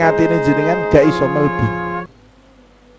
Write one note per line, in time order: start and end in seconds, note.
0.00 1.02 G#3
0.00 1.00 D#4
0.00 2.06 G#4
0.00 1.02 C5
1.00 2.06 F3
1.00 2.04 F4
1.00 2.06 C#5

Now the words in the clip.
atine jenengan gak iso melbu